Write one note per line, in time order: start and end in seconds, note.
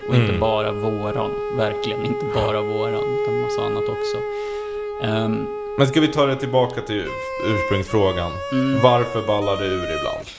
0.00 7.04 G#4
7.04 7.83 C5
7.87 9.41 C#5
9.41 10.20 D#5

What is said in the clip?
Och inte bara våran. Verkligen inte bara våran. Utan massa annat också. Ehm, Men ska vi ta det tillbaka till ursprungsfrågan? Varför ballar det ur ibland?